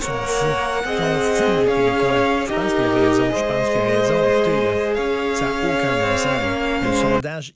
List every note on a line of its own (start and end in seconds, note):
0.00 0.84 A#3
0.00 0.85 A#4
0.00 0.82 C#5
0.00 1.66 F#5
0.84 1.66 C4
0.84 2.47 G#4
0.84 1.67 D#5
1.66 2.48 C#4
1.66 2.49 C#5
1.66 2.48 F5
2.47 3.31 D#4
2.47 3.29 G4
2.47 3.31 A#4
2.47 4.93 D#5
3.29 6.37 G#4
3.29 4.95 C5
3.36 4.97 G#3
4.93 6.00 C#4
4.93 6.80 C#5
4.93 7.19 F5
6.01 6.41 C4
6.41 6.82 A#3
6.41 7.20 C#4
6.81 7.20 G#3
6.81 7.20 C5